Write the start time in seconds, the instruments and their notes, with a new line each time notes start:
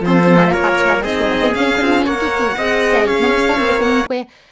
0.00 cello F3, horn F4, trumpet A4, violin C5
0.52 cello A#3, trumpet A#4, violin C#5
1.03 cello C4, horn D#4, trumpet G#4, violin D#5
1.54 horn C#4, cello C#4, violin F5
1.80 cello C4, horn F4
2.04 cello A#3, horn A#4, trumpet C#5, violin F#5
2.57 cello C4, horn G#4, trumpet D#5
3.05 cello C#4, trumpet C#5, violin F5
3.57 cello C4, horn A#4
3.80 cello A#3, violin F#5